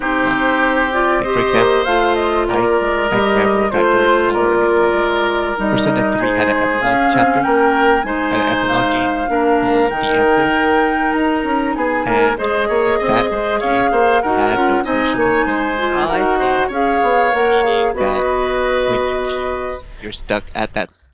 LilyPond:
<<
  \new Staff \with { instrumentName = "flute" } { \time 4/4 \tempo 4 = 97 c''4. d''8 dis''4 f''8 dis''8 | d''4 dis''4 c''4 d''4~ | d''4 dis''4 c''4 f''4 | g''4 gis''4 f''2 |
g''2 ais''4 gis''4 | dis''2 f''4 fis''4 | gis''2 fis''4 f''4 | fis''8 f''8 dis''2. | }
  \new Staff \with { instrumentName = "oboe" } { \time 4/4 g'2 c''2 | ais'2 c''4 ais'4~ | ais'2 gis'2 | ais'4 c''2 ais'4~ |
ais'2. gis'8 ais'8 | c''8 cis''8 dis''8 c''8 cis''8 c''8 ais'4 | dis''8 cis''8 c''4 ais'8 c''8 cis''4~ | cis''4 b'2. | }
  \new Staff \with { instrumentName = "clarinet" } { \time 4/4 dis'4. f'8 g'4 f'4~ | f'4 g'4 f'2~ | f'4 dis'2 cis'4~ | cis'4 dis'2 d'4 |
dis'1 | gis'2. fis'8 f'8 | dis'4. f'8 fis'4 gis'4 | ais'8 gis'8 fis'2. | }
  \new Staff \with { instrumentName = "bassoon" } { \time 4/4 c'2~ c'8 ais8 a4 | ais8 gis8 g4 a4 ais4 | gis4 g4 gis4 cis'8 c'8 | ais4 gis2 ais4 |
dis2 dis'8 cis'8 b8 ais8 | gis8 ais8 c'8 gis8 cis'8 ais8 dis'8 cis'8 | c'8 ais8 gis4 dis'4 cis'8 b8 | ais4 b2. | }
>>